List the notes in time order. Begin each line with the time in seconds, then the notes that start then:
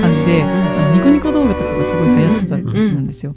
0.00 F#3 C#4 A#4 C#5
0.62 D4
0.91 E4
1.22 B2 D4 F#4 B4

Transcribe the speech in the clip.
感じで、うん。あのニコニコ動画とかがすごい流行ってた時期なんですよ。